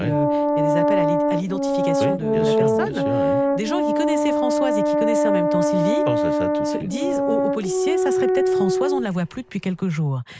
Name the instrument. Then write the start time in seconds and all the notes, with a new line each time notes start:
horn
0.00 D4
1.47 C#4
2.18 A3
2.88 C#4
3.60 D4
6.88 C#4
7.62 F#4